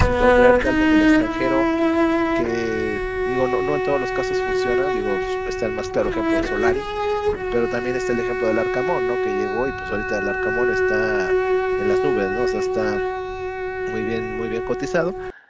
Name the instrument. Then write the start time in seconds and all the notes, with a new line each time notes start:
cello
0.00 B3
0.62 D#4
1.22 E4
2.46 F#4
6.12 E4
6.45 F#4
6.72 G#4
7.35 F#4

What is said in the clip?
Si, o traerte a alguien del extranjero que, digo, no, en todos los casos funciona, digo, está el más claro ejemplo de Solari, pero también está el ejemplo del Arcamón, ¿no? Que llegó y pues ahorita el Arcamón está en las nubes, ¿no? O sea, está muy bien, muy bien cotizado.